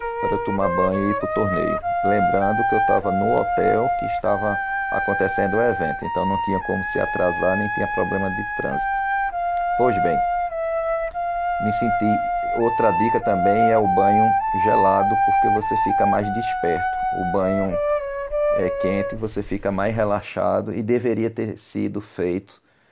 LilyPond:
\new Staff \with { instrumentName = "flute" } { \time 4/4 \tempo 4 = 100 ais'4 c''8 cis''8 dis''4 f''4 | g''4 f''2 g''4~ | g''2 ais''4 gis''4~ | gis''2~ gis''8 g''4 f''8~ |
f''4. e''4 f''4.~ | f''4 a''4 f''4 g''4 | a''4 g''4 a''8 g''8 fis''4~ | fis''4 e''8 d''8 cis''8 d''8 cis''4 | }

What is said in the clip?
para tomar banho e ir para o torneio. Lembrando que eu estava no hotel que estava acontecendo o evento, então não tinha como se atrasar, nem tinha problema de trânsito. Pois bem, me senti. Outra dica também é o banho gelado, porque você fica mais desperto. O banho é, quente, você fica mais relaxado e deveria ter sido feito